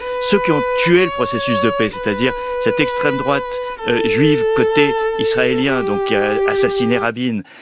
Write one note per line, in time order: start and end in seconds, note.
0.00 0.94 B4
0.96 1.90 C#5
1.91 3.77 B4
3.77 5.64 A4
5.66 7.07 G4